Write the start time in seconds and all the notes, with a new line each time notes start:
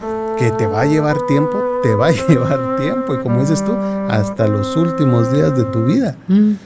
0.00 A3
1.08 B3
2.16 C4
3.26 G3
4.36 C4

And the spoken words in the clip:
Que te va a llevar tiempo, te va a llevar tiempo y como dices tú, hasta los últimos días de tu vida.